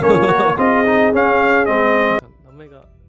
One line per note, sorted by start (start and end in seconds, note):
0.00 0.56 A#3
0.00 0.27 C#4
0.00 0.14 A#4
0.00 0.57 C#5
0.14 0.27 F4
0.27 0.54 F#4
0.27 0.55 A#4
0.57 1.12 C4
0.57 0.84 F4
0.57 2.19 G#4
0.57 1.13 D#5
0.85 1.12 D#4
1.12 1.67 C#4
1.12 1.66 C#4
1.12 1.65 F5
1.65 2.19 G#3
1.65 2.19 C4
1.65 2.19 D#5